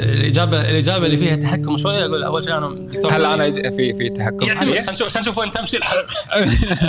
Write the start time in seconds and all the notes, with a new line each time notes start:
0.00 A2
0.98 D3
1.95 F#3
2.92 G3